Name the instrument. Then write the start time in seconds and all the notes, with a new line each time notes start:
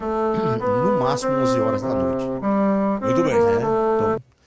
bassoon
0.00 A3
0.59 B3
1.21 C4
1.80 C3
2.41 G3
3.00 C4
3.30 A#3
3.60 A3